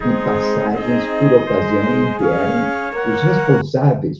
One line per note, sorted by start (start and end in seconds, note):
0.00 0.72 G#3
0.00 0.75 C4
0.00 0.73 D#4
0.00 0.71 G#4
0.72 1.45 C4
0.72 1.47 D#4
0.72 1.46 G#4
0.72 2.20 D#5
1.46 2.19 G#3
1.46 2.93 G#4
1.46 2.19 C5
2.19 2.92 C#4
2.19 3.61 C#5
2.19 2.93 F5
2.92 3.61 A#3
2.92 3.61 A#4
2.92 3.61 F#5